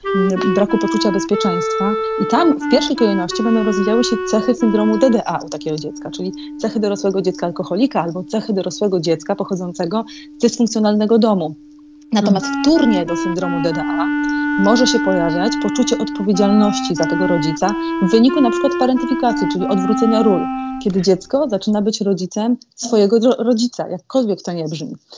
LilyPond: \new Staff \with { instrumentName = "clarinet" } { \time 4/4 \tempo 4 = 92 g'8 fis'8 e'4 a'2 | d'8 e'8 fis'2 e'4 | d'1~ | d'1~ |
d'2. cis'8 d'8 | e'8 cis'8 d'2.~ | d'4 c'4 d'4 e'4 | f'4 e'8 d'8 c'2 | }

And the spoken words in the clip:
mm, braku poczucia bezpieczeństwa i tam w pierwszej kolejności będą rozwijały się cechy syndromu DDA u takiego dziecka, czyli cechy dorosłego dziecka alkoholika albo cechy dorosłego dziecka pochodzącego z dysfunkcjonalnego domu. Natomiast wtórnie do syndromu DDA może się pojawiać poczucie odpowiedzialności za tego rodzica w wyniku na przykład parentyfikacji, czyli odwrócenia ról, kiedy dziecko zaczyna być rodzicem swojego rodzica, jakkolwiek to nie brzmi.